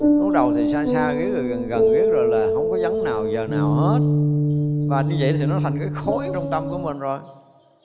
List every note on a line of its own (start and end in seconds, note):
0.00 0.85 D4
0.85 1.72 B3
1.74 3.47 A3
3.47 6.05 D3
6.05 6.92 C#4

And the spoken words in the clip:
Lúc đầu thì xa xa ghế rồi, gần gần ghế rồi là không có vắng nào, giờ nào hết và như vậy thì nó thành cái khối trong tâm của mình rồi.